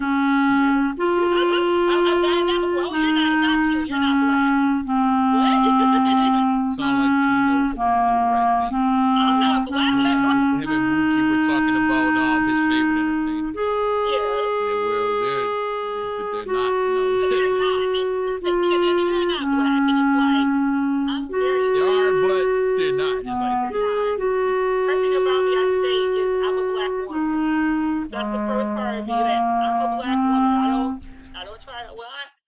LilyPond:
\new Staff \with { instrumentName = "clarinet" } { \time 4/4 \tempo 4 = 62 cis'4 f'2 dis'4 | cis'4 c'2 cis'4 | ais4 c'4 cis'4 dis'4~ | dis'2 gis'2~ |
gis'4 fis'2 f'4 | cis'2 fis'2 | b8 gis'8 fis'2. | dis'4 gis4 ais4 c'4 | }